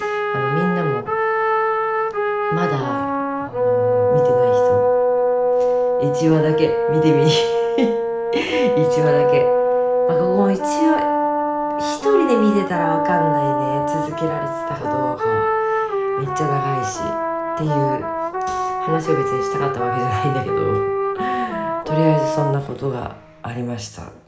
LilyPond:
\new Staff \with { instrumentName = "trombone" } { \time 4/4 \tempo 4 = 85 gis'4. a'4. gis'4 | cis'4 b2.~ | b4 ais2. | b2. d'4~ |
d'4 cis'4 d'2 | e'4 d'8 a'4 g'8 fis'4 | e'4 d'8 e'8 fis'4 g'4 | fis'4 g'4 fis'8 e'8 dis'4 | }